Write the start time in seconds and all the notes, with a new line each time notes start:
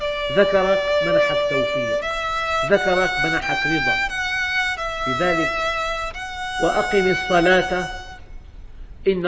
0.00 D5
2.01 E5
2.73 F#5
3.41 G5
4.08 F#5
4.77 E5
6.14 F#5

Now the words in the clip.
ذكرك منحك توفيق. ذكرك منحك رضا. لذلك وأقم الصلاة إن